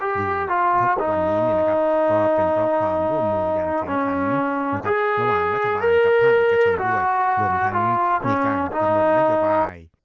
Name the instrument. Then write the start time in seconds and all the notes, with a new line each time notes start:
trombone
0.00 G4
0.48 F4
0.99 D#4
3.86 C#4
4.85 G#4
5.80 A#4
6.78 F#4
7.72 F4
8.23 C#4
8.71 D#4